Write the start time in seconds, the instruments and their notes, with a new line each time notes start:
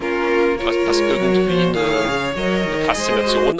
0.00 cello A#3, viola C#4, violin F4 A#4
0.57 viola F4, violin A#4 C#5
0.88 cello G#3
1.17 cello F#3, viola F#4
1.46 cello F3, violin C5
1.73 cello D#3, viola G#4, violin F5
1.79 violin C#5
2.07 cello C#3
2.35 cello F#3, viola A#4, violin D#5
2.64 cello D#3
2.92 cello G#3, viola G#4, violin C5
3.25 viola F#4